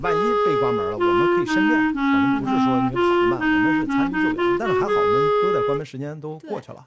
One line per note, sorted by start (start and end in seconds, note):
0.03 0.97 G#4
0.97 1.45 F4
1.45 1.93 D#4
1.93 2.42 C#4
2.43 2.91 C4
2.93 3.37 F4
3.37 3.85 D#4
3.85 4.09 C#4
4.10 4.34 D#4
4.35 4.59 F4
4.61 4.84 F#4
4.84 5.81 G#4